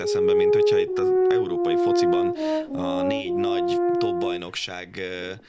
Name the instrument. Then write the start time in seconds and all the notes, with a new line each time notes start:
horn
0.00 G#4
0.86 F#4
1.46 F4
2.35 D#4
2.68 C#4
3.24 F4